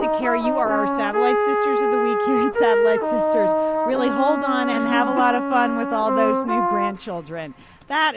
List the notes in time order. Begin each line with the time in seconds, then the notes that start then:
0.00 D#4
0.22 E4
0.42 D#4
0.67 C#4
1.13 G#4
2.55 A#4
3.01 D#4
3.95 C#4
6.05 C4
6.47 F4